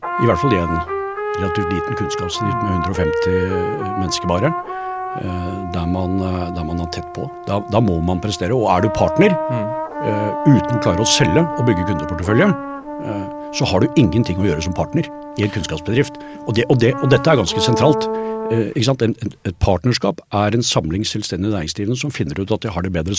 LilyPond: \new Staff \with { instrumentName = "trombone" } { \time 4/4 \tempo 4 = 103 f'4. g'8 gis'2 | f'4 ais'4 gis'8 fis'8 f'4 | fis'4 f'2.~ | f'2. dis'4~ |
dis'4 d'2.~ | d'4 cis'4 d'2~ | d'1~ | d'4 cis'4 a2 | }